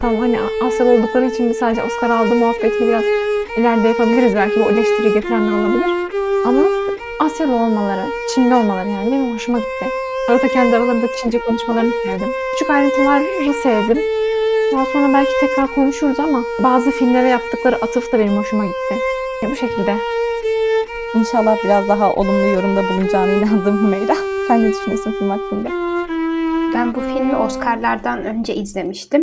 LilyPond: \new Staff \with { instrumentName = "violin" } { \time 4/4 \tempo 4 = 69 a'2 ais'4 gis'4 | ais'4 gis'4 f'4 g'4 | ais'2. c''4~ | c''4 ais'4 c''4. ais'8 |
a'4 c''4 ais'2~ | ais'4 c''4. ais'4 a'8 | ais'4. c''8 ais'8 gis'8 g'4~ | g'4. f'8 e'4 c'4 | }